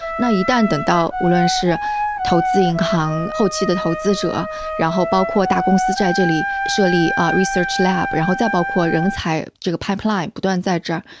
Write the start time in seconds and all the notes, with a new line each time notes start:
0.00 E5
1.09 F#5
1.65 G#5
2.17 F#5
2.72 E5
2.97 D#5
4.85 E5
5.41 F#5
5.95 G5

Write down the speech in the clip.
那一旦等到无论是 投资银行后期的投资者，然后包括大公司在这里设立啊 research lab，然后再包括人才这个 pipeline 不断在这儿，